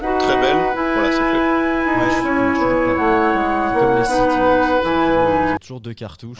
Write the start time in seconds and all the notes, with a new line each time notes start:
0.00 D#4 F#4 B4 F#5
0.73 E4 G#5
1.85 D#4
2.23 C#4 C#5
2.58 B3
2.96 A3 F#5
3.34 G#3
3.73 A#3
4.06 B3 D#4 B4
4.81 E3 E4 G#5
5.21 D#4